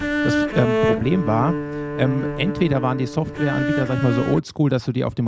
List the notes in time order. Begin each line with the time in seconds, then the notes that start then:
0.00 D4
0.51 A3
0.97 D3
3.36 D4
3.86 C#4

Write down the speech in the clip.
Das ähm, Problem war, ähm, entweder waren die Softwareanbieter, sag ich mal, so oldschool, dass du die auf dem